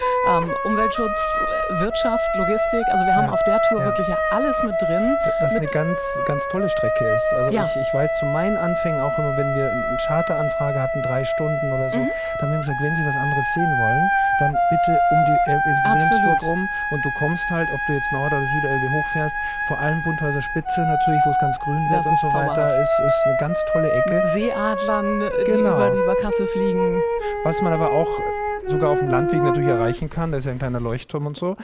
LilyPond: \new Staff \with { instrumentName = "flute" } { \time 4/4 \tempo 4 = 64 b'8 cis''8 dis''4 e''4 fis''8 e''8 | dis''4 e''4 cis''4 dis''4 | e''1~ | e''4. gis''4 g''4 f''8~ |
f''8 g''4 gis''2~ gis''8~ | gis''2 fis''4 gis''4 | e''4 dis''4 cis''4 b'4 | ais'4 gis'4. fis'8 f'4 | }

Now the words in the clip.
genau. ähm, Umweltschutz, Wirtschaft, Logistik. Also wir haben ja, auf der Tour ja. wirklich ja alles mit drin. Was mit eine ganz, ganz tolle Strecke ist. Also ja. ich, ich weiß zu meinen Anfängen auch immer, wenn wir eine Charteranfrage hatten, drei Stunden oder so, mhm. dann haben wir gesagt, wenn Sie was anderes sehen wollen, dann bitte um die Wilhelmsburg rum und du kommst halt, ob du jetzt Nord- oder Süderelbe hochfährst, vor allem Bunthäuser Spitze natürlich, wo es ganz grün wird das und so weiter, ist, ist eine ganz tolle Ecke. Mit Seeadlern, die genau. über die Barkasse fliegen. Was man aber auch sogar auf dem Landweg natürlich erreichen kann. Da ist ja ein kleiner Leuchtturm und so.